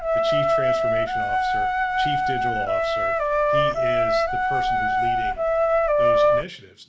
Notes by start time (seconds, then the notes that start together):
0.00 E5
1.06 F#5
2.66 E5
3.19 D5
3.74 E5
4.27 F#5
5.36 E5
5.87 D5